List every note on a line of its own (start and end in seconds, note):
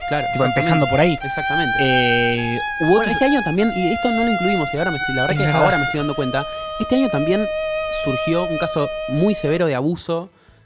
0.00 1.20 F5
1.20 2.37 G5
2.37 3.57 G#5
3.58 4.76 F5
4.76 5.36 F#5
5.36 5.96 F5
5.98 9.58 D#5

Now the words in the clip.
Claro. Tipo, empezando por ahí. Exactamente. Eh, hubo Bueno, otros- este año también, y esto no lo incluimos, y ahora me estoy, la verdad Es que verdad. ahora me estoy dando cuenta, este año también surgió un caso muy severo de abuso